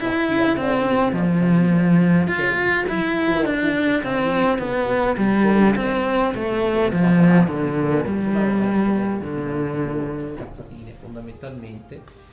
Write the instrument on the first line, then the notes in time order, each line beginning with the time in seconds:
cello
0.00 E4
0.57 C4
1.12 F3
2.27 F4
2.88 E4
3.45 D4
4.03 C4
4.58 B3
5.17 G3
5.76 C4
6.34 A3
6.92 F3
7.47 D3
8.06 G3
9.21 D3